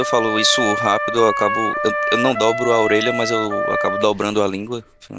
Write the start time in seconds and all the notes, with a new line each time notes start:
0.00 D5
1.15 C#5
1.73 D5
2.34 E5
3.50 D5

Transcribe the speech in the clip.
eu falo isso rápido, eu acabo. Eu, eu não dobro a orelha, mas eu acabo dobrando a língua. Eu